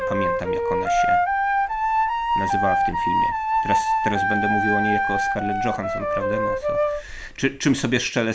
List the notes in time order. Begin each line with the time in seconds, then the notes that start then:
0.00 C5
0.44 A#4
0.84 F5
1.25 G5
1.68 A5
2.07 A#5
2.49 G5
2.92 A#5
3.31 A5
4.13 G5
5.36 F#5
5.81 E5
6.00 D5
6.20 C5
6.61 D5